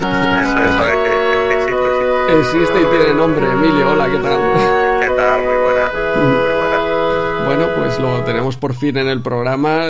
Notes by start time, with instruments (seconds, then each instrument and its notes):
0.00 bassoon F#3, clarinet C#4, oboe A#4, flute F#5
0.42 bassoon G#3, oboe B4
0.82 bassoon A#3, clarinet F#4, oboe C#5, flute E5
1.69 bassoon B3, oboe B4, flute D#5
2.53 bassoon E3, clarinet G#4, flute C#5
3.33 bassoon F#3, clarinet F#4, oboe A#4
4.23 bassoon A#3, oboe C#5, flute F#5
5.06 bassoon B3, oboe B4, flute D#5
5.92 bassoon E3, clarinet G#4, flute E5